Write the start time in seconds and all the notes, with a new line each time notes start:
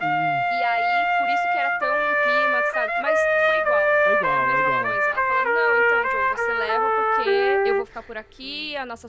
0.00 F5
1.80 D5
2.73 D#5
2.88 F5
3.05 D#5
3.64 D5
4.23 C5
4.83 D5
5.16 C5
5.45 A#4
6.04 C5
6.37 A#4
6.68 A4
7.25 G4